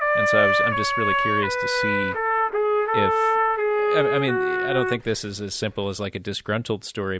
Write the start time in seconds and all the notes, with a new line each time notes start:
0.00 D5
0.71 C#5
1.42 B4
2.14 A4
2.53 G#4
2.87 A4
3.57 G#4
4.27 F#4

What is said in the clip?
and so I was I'm just really curious to see if I, I mean I don't think this is as simple as like a disgruntled story